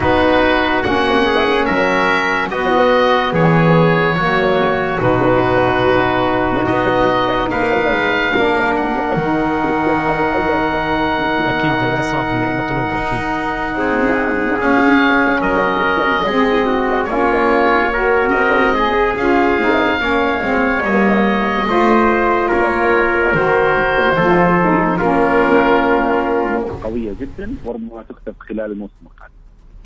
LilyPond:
<<
  \new Staff \with { instrumentName = "oboe" } { \time 4/4 \tempo 4 = 72 b'4 fis''4 e''4 dis''4 | cis''2 b'2 | dis''4 f''4. fis''4.~ | fis''1~ |
fis''4. f''4 dis''4.~ | dis''8 cis''4. dis''4 f''4~ | f''4 dis''2 cis''4 | c''2 ais'2 | }
  \new Staff \with { instrumentName = "trumpet" } { \time 4/4 fis'4. gis'8 ais'4 fis'4 | gis'4 fis'2.~ | fis'4 b'4 ais'2~ | ais'1~ |
ais'8 gis'2 ais'4 gis'8 | fis'8 f'4 ais'4 gis'4. | cis''2 c''4 ais'4~ | ais'4 a'4 f'2 | }
  \new Staff \with { instrumentName = "saxophone" } { \time 4/4 dis'4 cis'2 b4~ | b4 ais4 dis'2~ | dis'2 d'4 dis'4~ | dis'1~ |
dis'4. cis'2 c'8~ | c'8 cis'4 fis'4 gis'8 f'8 dis'8 | cis'8 c'8 ais4 f'2 | fis'4 f'8 dis'8 cis'2 | }
  \new Staff \with { instrumentName = "double bass" } { \time 4/4 b4 ais4 fis4 b4 | e4 fis4 b,2 | b4 ais8 gis8 ais4 dis4~ | dis2.~ dis8 dis'8~ |
dis'8 c'4 cis'4 fis4 gis8~ | gis8 ais4. c'4 cis'8 c'8 | ais8 gis8 g4 a4 ais4 | dis4 f4 ais2 | }
>>